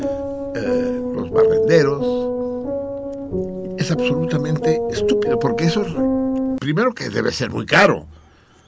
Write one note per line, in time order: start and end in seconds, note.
0.00 0.64 C#4
0.64 1.30 B3
1.32 1.98 A3
1.98 2.64 B3
2.64 3.30 C#4
3.31 3.94 F#3
3.94 4.60 B3
4.61 4.94 A#3
4.95 5.24 G#3
5.24 5.90 A#3
5.95 6.58 C4